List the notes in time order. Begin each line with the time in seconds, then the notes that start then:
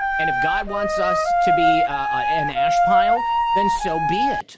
0.00 G5
0.66 D#5
1.24 F5
1.88 G#5
2.53 F5
3.15 A#5
3.79 G#5